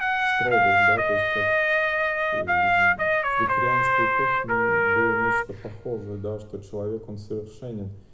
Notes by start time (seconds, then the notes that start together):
0.00 F#5
0.50 F5
0.97 D#5
2.47 F5
2.98 D#5
3.23 C#5
3.48 C5
4.48 A#4